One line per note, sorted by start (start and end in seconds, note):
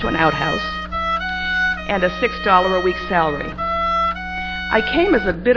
0.00 0.88 D#5
0.91 1.19 E5
1.19 1.76 F#5
1.76 3.54 D#5
3.57 4.14 E5
4.14 5.33 F#5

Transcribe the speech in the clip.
to an outhouse and a $6 a week salary. I came as a bit